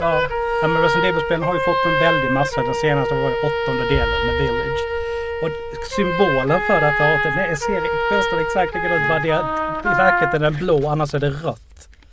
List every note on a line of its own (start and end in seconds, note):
0.00 0.28 B4
0.29 1.40 A#4
1.40 2.51 C5
2.51 5.88 A#4
5.91 6.47 C5
6.47 7.60 G#4
7.60 8.72 A#4
8.72 9.27 G#4
9.27 9.83 D#4
9.83 10.39 F4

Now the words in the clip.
ja. Ja, men Resident Evil-spelen har ju fått en väldig massa. Den senaste var det åttonde delen med Village. Och symbolen för det här företaget nej, ser nästan exakt likadant ut. Bara det, I verkligheten är den blå, annars är det rött.